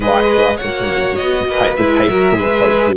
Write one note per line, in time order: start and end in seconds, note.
0.00 0.60 G#3
0.00 0.60 G#4
0.00 0.56 B4
0.00 0.57 D#5
0.56 1.20 A#3
0.56 1.79 F#4
0.56 1.44 C#5
0.56 1.15 F#5
1.15 1.48 B3
1.15 1.74 D#5
1.48 1.77 A#3
1.48 2.07 B4
1.76 2.07 G#3
1.76 2.07 E4
1.76 2.93 E5
2.07 2.34 F#3
2.07 2.32 F#4
2.07 2.37 A#4
2.32 2.93 G#3
2.32 2.91 G#4
2.32 2.93 B4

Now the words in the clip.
light for us in terms of the the, ta- the tasteful approach we